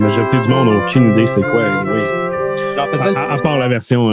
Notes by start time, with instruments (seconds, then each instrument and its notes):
0.00 tuba C4, trombone E4, horn G4, trumpet C5
0.47 tuba F3, trombone F4, horn A4
0.69 horn B4, trumpet D5
0.92 tuba C3, trombone G4, horn C5, trumpet E5
1.39 tuba D3, trombone F4, trumpet F5
1.64 horn B4
1.84 tuba E3, trombone G4, horn C5, trumpet E5
2.10 tuba F3
2.31 tuba G3, trumpet D5
2.77 horn B4
3.25 tuba B3
3.49 trombone F#4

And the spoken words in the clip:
majorité du monde n'a aucune idée c'est quoi, anyway. À, part la version.